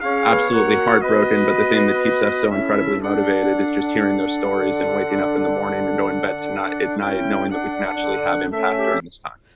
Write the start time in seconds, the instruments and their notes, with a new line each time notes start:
0.00 bassoon C#4, horn G#4, trumpet C#5 F5
0.27 bassoon B3
0.51 bassoon A#3, horn F#4, trumpet F#5
1.01 bassoon B3, trumpet B4 D#5
2.48 bassoon C#4, horn E4, trumpet A4 E5
3.00 horn D4, bassoon D4, trumpet F#5
4.53 bassoon D3
6.53 bassoon D4
7.00 bassoon C#4, horn E4, trumpet G5
7.49 bassoon D4, horn D4, trumpet F#5
8.00 bassoon D3
8.50 bassoon A3, horn C#4, trumpet E5
8.78 trumpet G4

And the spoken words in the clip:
absolutely heartbroken. But the thing that keeps us so incredibly motivated is just hearing those stories and waking up in the morning and going to bed tonight at night, knowing that we can actually have impact during this time.